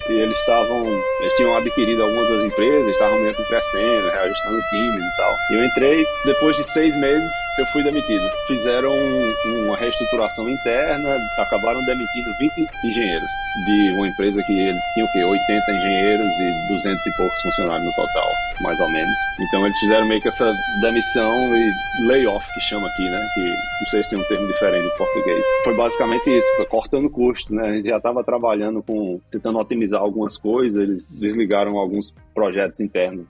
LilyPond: \new Staff \with { instrumentName = "violin" } { \time 4/4 \tempo 4 = 72 d''4 c''4 d''4 c''4 | d''4 e''4 f''4 d''4 | f''4. dis''8 d''4.~ d''16 dis''16~ | dis''16 f''2. g''8.~ |
g''4~ g''16 f''2~ f''8.~ | f''16 e''4 f''4 g''4 a''8.~ | a''16 g''2~ g''8. f''4~ | f''4 d''4 c''4 ais'8 c''8 | }